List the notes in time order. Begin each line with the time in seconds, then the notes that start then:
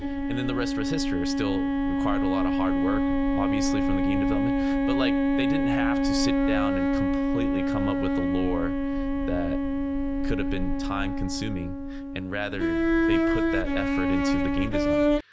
0.00 C#4
12.59 E4
13.64 C#4
14.72 D4